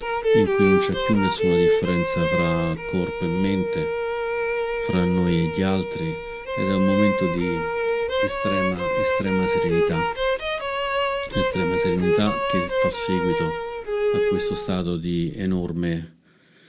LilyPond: \new Staff \with { instrumentName = "violin" } { \time 4/4 \tempo 4 = 130 ais'8 a'8 g'4 c''8 ais'8 a'4 | c''2 ais'2~ | ais'1~ | ais'2 c''2 |
ais'4. c''8 cis''4 c''4 | ais'4 gis'8 ais'8 c''8 dis''8 cis''4~ | cis''8 c''8 ais'4 gis'8 cis''4 c''8 | ais'2 gis'2 | }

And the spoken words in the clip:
in cui non c'è più nessuna differenza fra corpo e mente, fra noi e gli altri ed è un momento di estrema, estrema serenità, estrema serenità che fa seguito a questo stato di enorme,